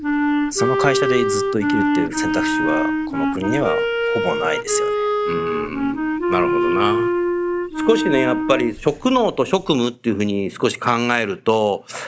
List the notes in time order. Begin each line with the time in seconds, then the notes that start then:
0.00 D4
0.55 G4
1.57 D4
2.10 D#4
3.09 C#4
3.39 D#4
3.62 A#4
4.65 G#4
5.72 C#4
5.93 D#4
6.19 F4
7.70 D#4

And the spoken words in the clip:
その会社でずっと生きるっていう選択肢は、この国にはほぼないですよね。うん。なるほどな。少しね、やっぱり職能と職務っていうふうに少し考えると、